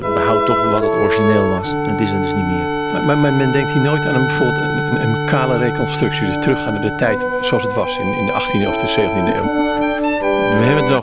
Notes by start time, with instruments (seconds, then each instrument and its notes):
0.00 tuba G#3, horn E4, saxophone B4, oboe E5
0.76 tuba A3, saxophone A4, oboe C#5
1.60 tuba D3, horn D4, oboe F#5
6.22 tuba D4
7.00 tuba B3, saxophone B4
7.82 oboe G5
8.60 tuba C#4, horn E4, saxophone A4
9.41 horn D4, tuba D4, oboe F#5
9.80 oboe G5
10.03 oboe A5
10.19 tuba G3, saxophone B4, oboe G5
10.62 oboe F#5